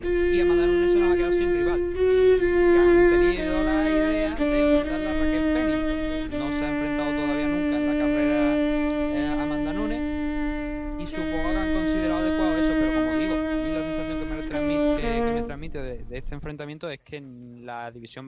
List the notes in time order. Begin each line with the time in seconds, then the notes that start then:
0.03 F4
1.95 F#4
2.39 F4
3.36 D#4
4.38 D4
4.84 D#4
6.29 D4
11.11 D#4
14.52 D4
15.01 A#3